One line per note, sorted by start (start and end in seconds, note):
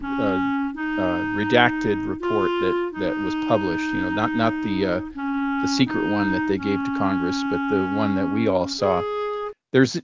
0.01 0.74 C#4
0.74 2.20 D#4
2.20 2.91 F4
2.91 5.11 D#4
5.15 5.85 C#4
5.85 6.56 D#4
6.56 8.75 C#4
8.78 9.51 G#4